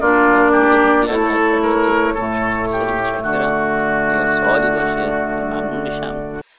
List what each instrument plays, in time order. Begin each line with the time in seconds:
0.00 bassoon A#3, clarinet D4, oboe F4, flute D5
0.51 oboe G4
1.06 bassoon A3, clarinet E4, oboe A4, flute C#5
1.62 oboe A#4
2.14 bassoon A2, clarinet A3, oboe A4
2.71 oboe G4
3.22 bassoon D3, oboe F#4, flute D5